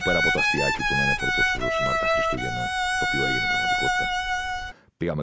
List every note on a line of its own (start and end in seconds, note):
0.00 0.37 F#5
0.37 0.56 G#5
0.56 0.76 A5
0.79 1.18 G#5
1.18 1.58 F#5
1.60 2.36 E5
2.36 4.72 F#5